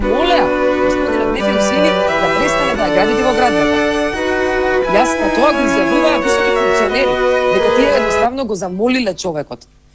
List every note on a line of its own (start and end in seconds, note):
0.01 1.04 B3
0.01 1.34 D4
0.01 1.38 F#4
0.01 1.39 B4
1.05 1.38 A3
1.34 1.72 G3
1.34 2.72 G4
1.34 2.42 B4
1.34 2.07 D5
1.74 2.06 F#3
2.06 2.75 E3
2.06 2.74 E5
2.43 2.77 C#5
2.74 3.44 D3
2.74 4.13 A4
2.74 4.15 D5
2.74 4.81 F#5
3.45 4.13 D4
4.13 4.82 D#4
4.13 4.82 F#4
4.13 5.51 B4
4.83 6.22 E4
4.83 5.17 E4
4.83 6.21 G#5
5.17 5.51 D#4
5.51 5.86 C#4
5.51 6.89 C#5
5.88 6.22 B3
6.21 6.88 A#3
6.21 7.57 F#4
6.21 6.55 F#5
6.55 6.88 E5
6.88 7.57 B3
6.88 8.26 B4
6.88 7.91 D#5
7.57 7.89 A#3
7.57 8.26 G#4
7.89 8.24 G#3
7.89 8.26 E5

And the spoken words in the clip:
молеа господинот Нефи Усини да престане да ја гради во градбата. Јас а, тоа го изјавуваа високи функционери, дека тие едноставно го замолиле човекот.